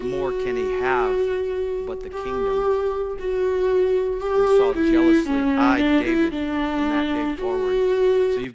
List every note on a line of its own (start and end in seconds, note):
0.00 2.09 F#4
2.11 3.17 G4
3.19 4.20 F#4
4.20 4.73 G4
4.74 5.25 E4
5.25 5.77 C#4
5.77 6.03 D4
6.05 6.31 E4
6.31 7.36 D4
7.37 8.43 F#4